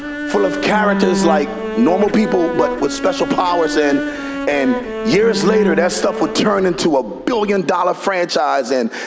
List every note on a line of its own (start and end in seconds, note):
0.00 0.69 D4
0.70 1.39 G3
1.39 2.08 A3
2.10 2.78 B3
2.78 3.47 C#4
3.49 4.15 D4
4.15 4.50 C#4
4.51 4.83 B3
4.83 5.18 A3
5.21 5.88 G3
5.88 6.57 A3